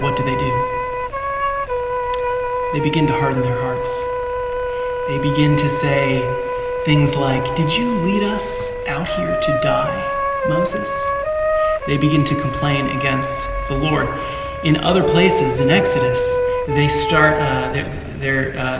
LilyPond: \new Staff \with { instrumentName = "flute" } { \time 4/4 \tempo 4 = 108 b'2 cis''4 b'4~ | b'4 ais'4 b'2~ | b'1~ | b'1~ |
b'16 dis''4. cis''4 c''8 cis''8.~ | cis''16 dis''4 cis''2~ cis''8.~ | cis''2~ cis''8. b'16 a'4 | b'2 a'2 | }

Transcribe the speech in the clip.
what do they do? They begin to harden their hearts. They begin to say things like, Did you lead us out here to die, Moses? They begin to complain against the Lord. In other places, in Exodus, they start, uh, they're, they're, uh,